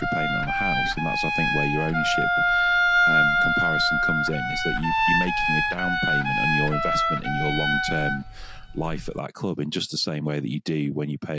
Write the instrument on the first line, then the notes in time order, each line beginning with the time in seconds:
oboe
0.00 F5
0.46 G5
0.96 G#5
1.93 F5
4.31 F#5
4.82 A5
5.26 G#5
5.77 F#5
6.24 G#5
6.71 E5
7.23 F#5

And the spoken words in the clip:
repayment on a house, and that's I think where your ownership um, comparison comes in is that you you're making a down payment on your investment in your long term life at that club in just the same way that you do when you pay